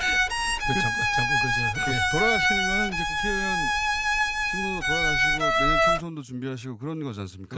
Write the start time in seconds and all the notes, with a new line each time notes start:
0.00 F#5
0.29 A#5
0.60 G#5
1.74 F#5
2.92 G#5
4.81 F#5
5.39 E5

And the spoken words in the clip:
그 자꾸 자꾸 그저 예. 돌아가시는 거는 이제 국회의원 신분으로 돌아가시고 내년 총선도 준비하시고 그런 거지 않습니까?